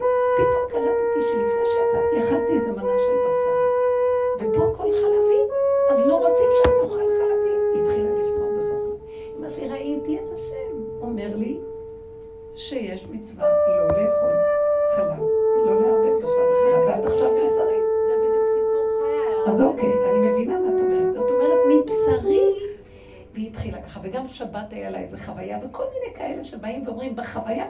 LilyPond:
\new Staff \with { instrumentName = "horn" } { \time 4/4 \tempo 4 = 85 b'4 ais'2. | b'2~ b'16 a'8 gis'4 cis''16~ | cis''8. b'4 gis'2~ gis'16~ | gis'8. a'2.~ a'16~ |
a'2. d''4~ | d''4. a'4. b'4 | a'1 | b'4 fis'4 b'4 a'8 g'8 | }